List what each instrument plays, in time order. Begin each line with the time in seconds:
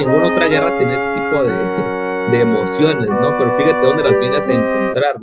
0.00 tuba C4, trombone D#4, horn G#4, trumpet D#5
0.50 tuba C#4, trombone C#4, trumpet F5
1.45 tuba F#3, horn A#4, trumpet F#5
3.07 tuba B3, trombone F#4, horn B4, trumpet D5
4.02 tuba G3, trombone G4
4.44 tuba C4, horn C5, trumpet D#5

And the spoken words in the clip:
ninguna otra guerra tenés ese tipo de, de emociones, ¿no? Pero fíjate dónde las vienes a encontrar,